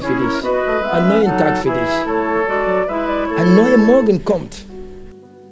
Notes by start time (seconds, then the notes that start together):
0.00 C#4 E4 G#4 C#5
0.21 A#4
0.40 B3 F#4 B4 D#5
0.66 A3
0.80 G#3 B3 E5
1.03 C#4
1.21 F#3 D#4 A4 F#5
1.61 E3 E4 G#4 E5
2.04 A3 A4 C#5
2.46 G#3 F#4 D5
2.65 F#3
2.87 G#3 E4 B4 E5
3.07 D5
3.25 A3 A4 C#5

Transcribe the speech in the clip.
für dich, ein neuer Tag für dich. Ein neuer Morgen kommt.